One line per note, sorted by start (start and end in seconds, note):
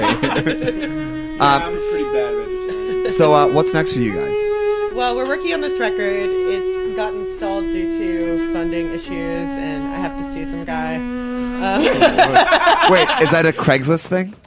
0.00 1.63 D#4
1.63 2.45 G#4
2.45 4.09 F#4
4.09 4.91 G#4
4.91 7.37 F#4
7.39 9.03 E4
9.05 10.66 C#4
10.66 12.30 B3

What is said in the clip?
Yeah, Um, I'm a pretty bad vegetarian. so, uh, what's next for you guys? Well, we're working on this record. It's gotten stalled due to funding issues, and I have to sue some guy. Um, Wait, is that a Craigslist thing?